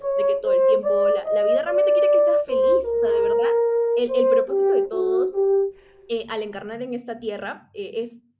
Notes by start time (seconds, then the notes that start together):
0.00 C#5
0.43 C5
0.82 D5
1.24 D#5
1.65 D5
2.47 C5
2.83 A#4
4.07 C5
4.47 G4
4.92 F#4
5.33 G4